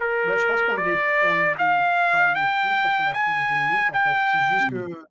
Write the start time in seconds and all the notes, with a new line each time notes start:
0.00 A#4
0.77 D5
1.58 F5
2.35 G5
3.13 G#5
3.93 G5